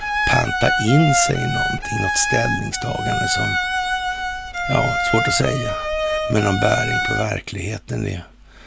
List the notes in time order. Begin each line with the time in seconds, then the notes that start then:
0.00 G#5
0.44 F#5
0.87 F5
1.34 F#5
1.81 G#5
2.71 F#5
4.53 F5
5.42 D#5
6.36 F#5